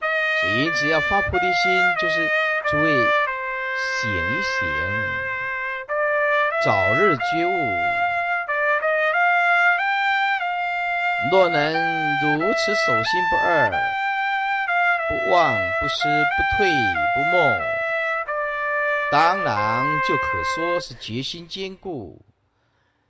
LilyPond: \new Staff \with { instrumentName = "trumpet" } { \time 4/4 \tempo 4 = 92 dis''4 d''4 f''4 dis''4 | d''4 c''2.~ | c''4 d''4 e''4 f''4~ | f''4 d''8 dis''8 f''4 g''4 |
f''2 g''4 e''4 | a''4 g''4. f''8 e''4~ | e''8 f''8 g''4 f''4 e''4 | d''2 c''2 | }